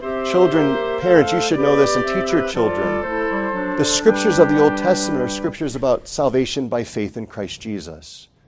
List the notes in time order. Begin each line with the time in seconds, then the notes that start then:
0.00 C4 G4 C5 E5
0.52 A#3
1.00 A3 A4 F5
1.51 B3 G4 D5
2.02 C4 E5
2.28 B4
2.53 F3 F4 A4 D5
2.78 G3
3.02 A3 E4 C5
3.30 G3
3.52 F#3 D4
3.78 D3
4.05 G3 G4 B4